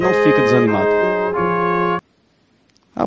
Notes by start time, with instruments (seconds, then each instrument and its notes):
0.00 tuba G#3, trombone G#4, horn C5, trumpet D#5
0.66 trombone D#4, horn G#4, trumpet C5
1.00 tuba F#3
1.33 tuba F3, trombone F4, trumpet C#5